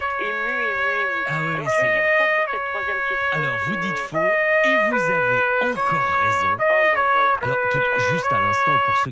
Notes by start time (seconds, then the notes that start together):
0.00 C#5
1.65 D#5
2.47 C#5
4.13 D#5
4.91 B4
5.75 C#5
6.58 D#5
6.95 C#5
7.41 B4
8.22 C#5